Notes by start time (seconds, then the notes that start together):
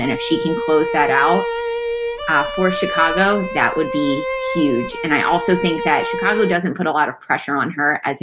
0.00 A#4
2.18 D5
3.27 C5
4.90 A#4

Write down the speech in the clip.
And if she can close that out uh, for Chicago, that would be huge. And I also think that Chicago doesn't put a lot of pressure on her as